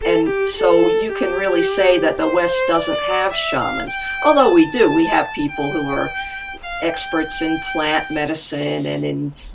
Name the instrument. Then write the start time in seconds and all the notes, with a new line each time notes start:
violin
0.01 A4
0.26 G4
0.58 A4
1.09 G4
2.20 C5
2.74 D5
3.30 E5
3.61 F5
3.87 G5
4.38 A5
5.48 G5
6.62 F5
6.85 G5